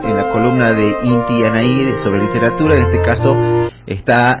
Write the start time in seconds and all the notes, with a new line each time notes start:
0.00 A3 C4 C5 F5
0.55 D#5
1.06 A#3 F4 A#4 D5
1.58 D#3 G4 C5
2.12 F3 F4
2.64 F2 A4
2.92 D#4
3.16 A#2 D4 F4 A#4